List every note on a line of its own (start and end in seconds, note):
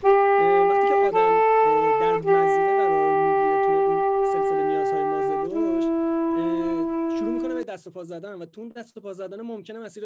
0.02 1.11 G4
1.11 2.20 A4
2.22 5.47 G4
5.47 7.63 E4